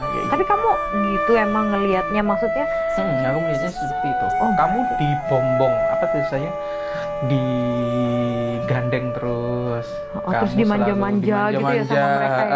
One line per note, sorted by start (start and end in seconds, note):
0.00 2.23 D5
2.24 3.72 E5
3.72 5.21 F#5
5.21 6.30 E5
6.30 11.09 D5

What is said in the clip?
kayak tapi kamu gitu emang ngelihatnya maksudnya Hmm, aku melihatnya seperti itu. Oh, Kamu dibombong, apa tuh saya? Digandeng terus. Oh, terus Kamu dimanja-manja gitu ya sama mereka ya?